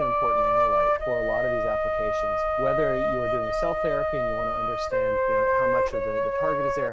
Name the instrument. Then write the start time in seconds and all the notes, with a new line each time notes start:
flute
0.00 D5
0.99 D#5
4.90 C5
5.91 C#5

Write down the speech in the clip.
an important analyte for a lot of these applications. Whether you're doing a cell therapy and you want to understand, you know, how much of the, the target is there,